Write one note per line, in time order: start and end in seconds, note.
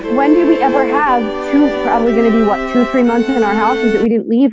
0.00 1.03 A3
0.00 1.02 E4
0.00 1.04 A4
0.00 1.04 C5
1.03 2.06 B3
1.03 2.04 D4
1.03 3.06 G4
1.03 2.06 D5
2.06 3.07 C4
2.06 4.06 C4
2.06 3.03 E5
3.03 4.06 A3
3.03 4.06 A4
3.03 4.05 F#5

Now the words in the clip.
When did we ever have two, probably going to be what, two, three months in our houses that we didn't leave?